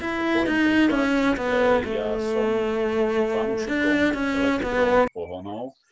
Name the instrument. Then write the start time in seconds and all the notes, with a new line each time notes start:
cello
0.00 E4
0.46 D#4
0.90 C#4
1.36 B3
1.84 A3
3.68 D4
4.14 C#4
4.62 B3